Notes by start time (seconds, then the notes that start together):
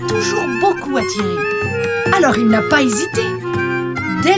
0.00 F4
0.85 F#4
1.13 G#4
1.69 A#4
2.24 G#4
3.11 F#4
3.40 F4
3.98 D#4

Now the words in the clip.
toujours beaucoup attiré. Alors il n'a pas hésité. Dès